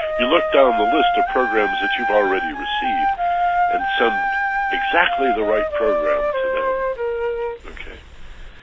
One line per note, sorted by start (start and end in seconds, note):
0.00 0.63 D#5
0.63 1.25 F5
1.25 2.51 G5
2.53 2.84 G#5
2.84 3.15 G5
3.17 3.78 F5
3.78 5.05 G5
5.06 5.37 F5
5.38 5.70 D#5
5.70 6.32 D5
6.32 6.95 C5
6.96 7.59 A#4